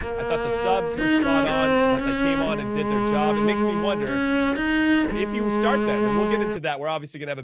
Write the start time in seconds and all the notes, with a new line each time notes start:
0.01 A#3
0.97 D#4
1.22 C#4
1.49 C4
1.99 C#4
2.46 G#3
4.07 C#4
4.56 D#4
5.10 G#3